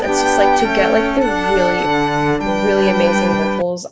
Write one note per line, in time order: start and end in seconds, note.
0.00 0.60 B3
0.00 0.61 D4
0.00 0.64 G4
0.00 1.20 G5
0.61 1.21 A3
0.61 1.22 C#4
0.61 2.44 A4
1.20 3.61 D4
1.20 1.82 D4
1.20 2.40 F#5
1.84 2.39 D3
2.39 3.59 G3
2.39 3.62 B4
2.39 3.60 G5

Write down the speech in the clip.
It's just like to get like the really really amazing vocals.